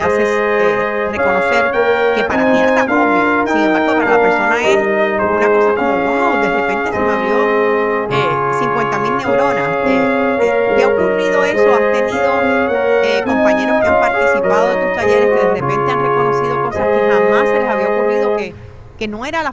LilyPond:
<<
  \new Staff \with { instrumentName = "trumpet" } { \time 4/4 \tempo 4 = 104 dis''2 f''4 g''4 | gis''4 f''4 g''4 f''4 | dis''4 c''4 f''2 | dis''2 cis''2 |
f''2. dis''4~ | dis''4 f''4 fis''4 gis''4 | f''4 dis''2 cis''4~ | cis''4 dis''2. | }
  \new Staff \with { instrumentName = "horn" } { \time 4/4 c''2 cis''2 | c''4 ais'2.~ | ais'4 gis'2.~ | gis'1 |
cis''1 | c''4 cis''2 dis''4~ | dis''8 cis''4. c''4 gis'4~ | gis'4 c''2. | }
  \new Staff \with { instrumentName = "trombone" } { \time 4/4 gis'2. ais'4 | dis'4 f'4 dis'4 d'4 | dis'2 cis'2 | c'2 f'2 |
gis'2 ais'2 | gis'2 ais'4 dis'4 | f'8 gis'8 ais'8 dis'8 gis'8 fis'8 f'4~ | f'4 gis'2. | }
  \new Staff \with { instrumentName = "tuba" } { \time 4/4 gis2 cis'4 ais4 | c'4 d'4 dis'4 ais4 | g4 gis4 cis'2 | gis2 cis2 |
cis'4 c'4 ais8 gis8 fis4 | gis4 cis'8 c'8 ais4 c'4 | cis'4 fis4 gis4 cis4~ | cis4 gis2. | }
>>